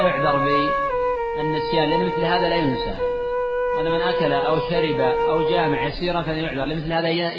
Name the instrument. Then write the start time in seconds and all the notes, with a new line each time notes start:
flute
0.00 C#5
0.89 B4
1.16 A#4
2.96 B4
4.73 A#4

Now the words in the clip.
يعذر بالنسيان لأن مثل هذا لا ينسى. وأن من أكل أو شرب أو جامع يسيرا فإنه يعذر لأن مثل هذا